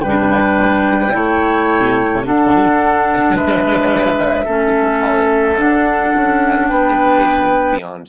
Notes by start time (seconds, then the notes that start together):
0.00 G3 D4 B4 G5
1.10 A3 E4 C#5
2.23 D4 A4 F#5
3.34 G#3 B4 E5
4.44 A3 C#4 A4
5.56 D4 F#5
6.15 C#4
6.67 B3 B4 G5